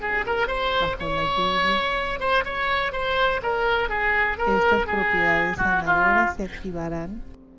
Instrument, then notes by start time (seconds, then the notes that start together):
oboe
0.00 G#4
0.26 A#4
0.47 C5
0.99 C#5
2.19 C5
2.44 C#5
2.92 C5
3.42 A#4
3.88 G#4
4.37 A#4
4.86 G#4
5.57 F#4
5.86 F4